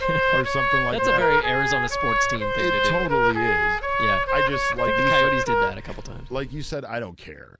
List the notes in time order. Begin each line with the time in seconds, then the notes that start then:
0.00 C5
0.44 C#5
0.97 C5
1.20 A#4
1.42 G#4
1.90 C#5
2.40 C5
3.09 A#4
3.34 G#4
3.81 C#5
4.27 C5
4.50 C#5
4.77 C5
5.46 A#4